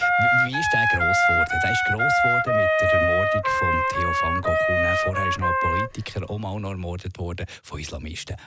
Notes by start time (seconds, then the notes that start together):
0.00 F5
0.52 G#5
0.99 F5
1.48 F#5
1.98 F5
2.46 D#5
3.43 C5
3.92 C#5
4.44 D#5
5.13 C#5
5.41 C5